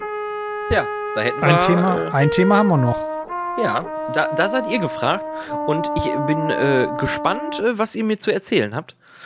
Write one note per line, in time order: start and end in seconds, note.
0.00 2.16 G#4
2.17 2.72 A#4
2.72 3.27 D#4
3.28 3.83 F4
3.84 5.46 D#4
5.46 7.64 D4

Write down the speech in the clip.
Ja, da hätten Ein wir. Thema, Äh, ein Thema haben wir noch. ja, da, da seid ihr gefragt. Und ich bin äh, gespannt, äh, was ihr mir zu erzählen habt.